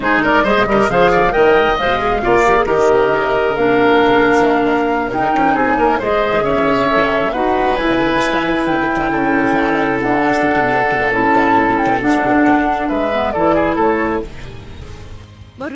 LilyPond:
<<
  \new Staff \with { instrumentName = "flute" } { \time 4/4 \tempo 4 = 135 c''8 d''8 dis''4 f''4 g''4 | f''2 dis''2 | f''2.~ f''8 g''8~ | g''8 gis''4 dis''4 e''4.~ |
e''8 fis''4 gis''2 g''8~ | g''2~ g''8 fis''4.~ | fis''4 a''4. g''8 fis''4~ | fis''4 e''4 d''4 cis''4 | }
  \new Staff \with { instrumentName = "oboe" } { \time 4/4 gis'8 ais'8 c''8 ais'8 c''8 d''8 dis''4~ | dis''4 d''4 ais'2~ | ais'1~ | ais'8 gis'8 ais'8 c''4 cis''4.~ |
cis''8 b'2.~ b'8~ | b'8 a'2.~ a'8~ | a'1~ | a'4 b'4 a'8 gis'8 a'4 | }
  \new Staff \with { instrumentName = "clarinet" } { \time 4/4 dis'4 gis'8 g'8 gis'4 ais'4 | c''8 gis'8 f'8 g'16 gis'16 g'2 | d'2.~ d'8 dis'8~ | dis'4. gis'2 a'8~ |
a'8 fis'4 e'2~ e'8~ | e'2. d'4~ | d'4 e'2 d'4~ | d'4. b8 e'2 | }
  \new Staff \with { instrumentName = "bassoon" } { \time 4/4 gis4 g16 gis16 g8 f4 dis4 | gis4 ais4 dis2 | ais2.~ ais8 dis'8 | cis'8 c'8 ais8 gis4 cis'4.~ |
cis'8 dis'4 e'2~ e'8~ | e'8 cis'2 d'4.~ | d'4 cis'2 d'4~ | d'4 gis4 e4 a4 | }
>>